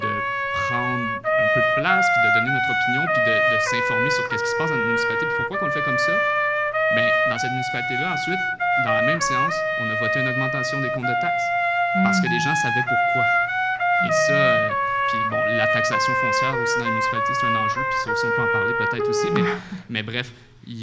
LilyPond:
\new Staff \with { instrumentName = "trumpet" } { \time 4/4 \tempo 4 = 98 cis''2 dis''4 f''4 | fis''4 dis''4 b'4 ais'4~ | ais'4 d''2 dis''4 | fis''2 f''8 dis''8 cis''8 dis''8~ |
dis''2 f''2 | gis''4 f''4 fis''8 f''8 dis''4 | cis''4 dis''4 c''4 ais'8 c''8 | cis''4 c''8 ais'4. gis'4 | }